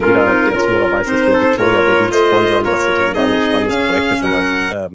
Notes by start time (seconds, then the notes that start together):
0.00 A#3 C#4 F4 A#4
0.25 C4 D#4
0.52 C#4 F4 A#4
1.04 C4 D#4 C5
1.33 A4
1.56 A#3 F4 A#4 C#5
2.10 A3 C5 D#5
2.64 A#3 A#4 C#5
3.12 C4 D#4 G#4 D#5
3.67 C#4 F5
4.21 F#3 A#4 F#5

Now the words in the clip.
jeder der Zuhörer weiß, dass wir Victoria Berlin sponsern, was natürlich ein wahnsinnig spannendes Projekt ist. Aber, ähm,